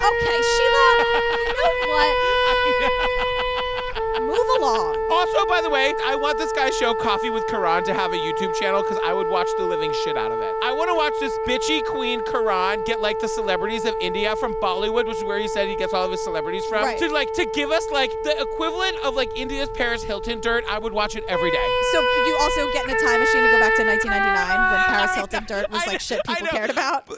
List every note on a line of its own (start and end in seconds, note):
0.00 1.56 A#4
1.56 3.93 B4
3.95 21.31 A4
21.31 22.89 B4
22.90 24.06 A4
24.06 24.45 G4
24.47 25.26 F#4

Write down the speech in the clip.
Okay, Sheela, you know what? I know. Move along. Also, by the way, I want this guy's show, Coffee with Karan, to have a YouTube channel because I would watch the living shit out of it. I want to watch this bitchy queen Karan get like the celebrities of India from Bollywood, which is where he said he gets all of his celebrities from, Right. to like to give us like the equivalent of like India's Paris Hilton dirt. I would watch it every day. So you also get in a time machine to go back to 1999 when Paris Hilton dirt was I like shit people cared about.